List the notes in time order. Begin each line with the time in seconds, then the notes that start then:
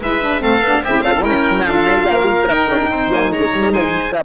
0.00 G#3 E4 B4 E5
0.21 D4
0.40 A3 C4 A4 F5
0.60 B3 D4
0.82 C4 E4 G4 E5
1.02 F4 A4 F5
1.16 E4
1.23 C#4 A#4 G5
1.65 D4 F4 A4 F5
2.09 A#3 A#4
2.47 D#4 G5
2.71 D4
2.90 C4 C5
3.10 A#3 G#5
3.31 G#3 C#5 A#5
3.52 G3
3.72 G#3 C5 G#5